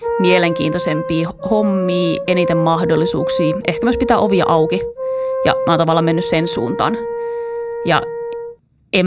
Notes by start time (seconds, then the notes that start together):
0.01 A#4
0.43 C5
1.38 C#5
2.26 C5
2.72 A#4
3.15 C5
3.61 A#4
4.96 C5
5.86 A#4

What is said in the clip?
mielenkiintoisempia hommia, eniten mahdollisuuksia, ehkä myös pitää ovia auki ja mä oon tavallaan mennyt sen suuntaan. Ja en